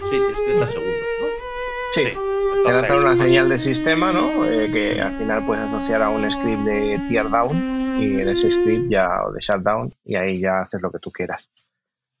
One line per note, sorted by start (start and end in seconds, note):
0.00 0.33 G4
0.33 0.68 G#4
0.68 1.39 A#4
1.39 2.10 B4
2.14 2.85 G4
2.87 3.56 F4
3.56 4.98 D#4
4.98 7.48 C#4
7.50 8.21 C4
8.21 8.93 F4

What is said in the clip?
Sí, tienes 30 segundos, ¿no? Sí. sí. Entonces, te una pues señal de sistema, ¿no? Eh, que al final puedes asociar a un script de tear down y en ese script ya, o de shutdown, y ahí ya haces lo que tú quieras